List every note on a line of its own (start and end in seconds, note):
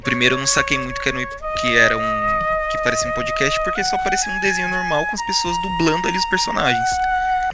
0.03 1.40 C#5
1.40 3.74 D#5
3.74 4.21 F#5
4.21 5.15 G#5
5.16 6.57 A#5
6.57 7.50 F#5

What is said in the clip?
primeiro eu não saquei muito que era, um, que era um que parecia um podcast, porque só parecia um desenho normal com as pessoas dublando ali os personagens.